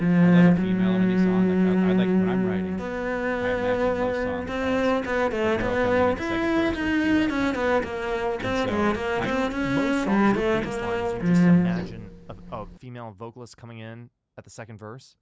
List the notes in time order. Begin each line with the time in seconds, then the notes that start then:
0.00 F3
0.57 F#3
2.78 B3
4.47 C4
5.05 B3
5.31 A3
5.61 B3
6.17 E4
6.74 D#4
7.29 C#4
7.54 B3
7.83 A#3
8.43 C4
8.68 G#3
8.95 A#3
9.24 C4
9.51 C#4
10.07 G3
10.35 A3
10.64 A#3
11.21 F3